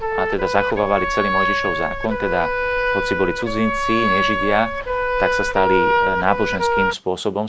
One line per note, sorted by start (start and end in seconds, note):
0.00 0.34 A4
0.38 0.72 B4
0.75 2.09 C#5
2.09 3.45 B4
3.45 4.83 C#5
4.85 5.54 B4
5.54 6.23 A#4
6.26 6.59 B4
6.59 6.93 A#4